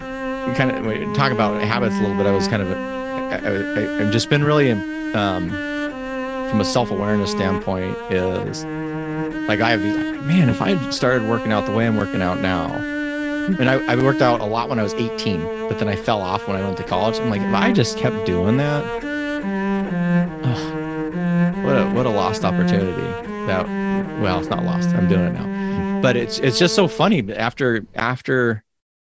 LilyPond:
\new Staff \with { instrumentName = "cello" } { \time 4/4 \tempo 4 = 71 c'4 gis4 g4 c'4 | d'4 dis'4. d'8 c'4 | gis4 ais4 dis4 dis'4 | cis'4 c'4 cis'4 d'4 |
dis'4 a2 ais4 | a8 g8 a4 ais8 d'8 g8 f8 | dis4 f8 g8 a8 f8 ais8 gis8 | g8 dis8 f4 g4 a4 | }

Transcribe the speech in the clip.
kind of talk about habits a little bit i was kind of I, I, i've just been really um from a self-awareness standpoint is like i have these I'm like man if i had started working out the way i'm working out now mm. and I, I worked out a lot when i was 18 but then i fell off when i went to college. I'm like if i just kept doing that ugh, what a what a lost opportunity that well it's not lost. I'm doing it now. Hmm. but it's it's just so funny after after